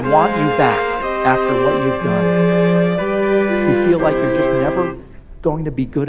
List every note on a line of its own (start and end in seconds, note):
0.00 0.50 G#3
0.00 0.98 G#4
0.00 2.97 C5
0.00 1.02 F5
0.50 0.99 A#3
1.01 2.00 C4
1.01 1.99 G4
1.01 1.48 D#5
1.48 3.94 D5
1.99 2.98 F3
1.99 2.97 G#4
2.97 3.97 G3
2.97 3.48 G4
2.97 3.95 B4
3.48 3.97 F4
3.97 4.95 C3
3.97 4.97 E4
3.97 4.97 G4
3.97 4.95 C5